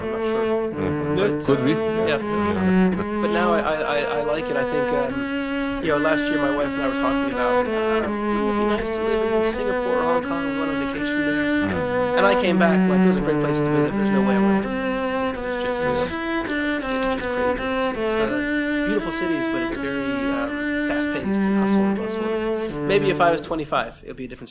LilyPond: \new Staff \with { instrumentName = "cello" } { \time 4/4 \tempo 4 = 82 a4 d4 a4 gis8 fis8 | gis4 ais4 b4 cis'4 | d'4 cis'4 b8 a8 gis4 | a4 b4 cis'4 d'4 |
b4 fis4 d4 g4 | c'4 b4 e'8 d'8 c'8 b8 | c'8 a8 d'4 e'4 cis'4 | d'4 g4 a4 d4 | }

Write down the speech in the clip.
I'm not sure. Mhm. Yeah, But, could uh, be. Yeah, yeah. yeah, Yeah. yeah. But now I, I, I- I like it. I think, um, you know, last year my wife and I were talking about, ah, wouldn't it be nice to live in Singapore or Hong Kong? We went on vacation there. Mhm. And I came back like, those are great places to visit. But there's no way I'm going to live there because it's just, Yeah. you know, it, it's just crazy. It's, it's, uh, beautiful cities, but it's very, um, fast paced and hustle and bustle. And maybe if I was 25, it'd be a different